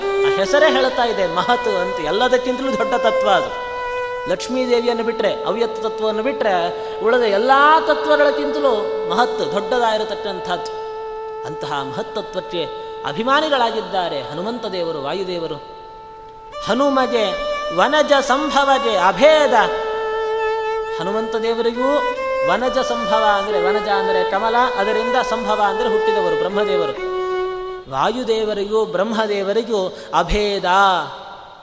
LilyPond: \new Staff \with { instrumentName = "violin" } { \time 4/4 \tempo 4 = 69 g'8 fis'8 b'2 c''4 | b'4 a'2.~ | a'1~ | a'1~ |
a'2. d''4~ | d''4 cis''4 a'2~ | a'4 b'8 c''8 d''4 gis'8 a'8 | b'4. a'4 gis'8 fis'4 | }